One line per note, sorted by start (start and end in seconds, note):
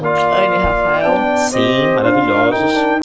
0.00 1.00 A#3
0.00 1.02 F4
0.00 1.50 D5
0.00 1.00 F5
1.00 1.53 B3
1.00 1.52 D4
1.00 1.50 G5
1.50 2.03 C4
1.50 2.02 G4
1.50 2.25 C5
1.50 2.01 D#5
2.02 2.53 D4
2.02 2.50 F4
2.02 2.51 F5
2.26 3.01 A#4
2.50 2.74 D#4
2.50 3.02 D#4
2.50 3.01 G5
2.74 2.99 D4